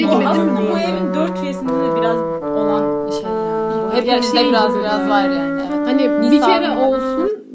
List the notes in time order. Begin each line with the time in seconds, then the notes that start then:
0.00 G3
0.81 F#3
1.64 E3
2.40 D3
3.23 A3
4.05 B3
4.85 C#4
5.67 D4
6.91 C4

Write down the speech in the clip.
gibi Bu değil mi aslında bu evin dört üyesinde de biraz olan şey yani. Bu Ya hepimizde şey biraz biraz böyle. var yani. Evet. Hani bir Nisa'nın kere da- olsun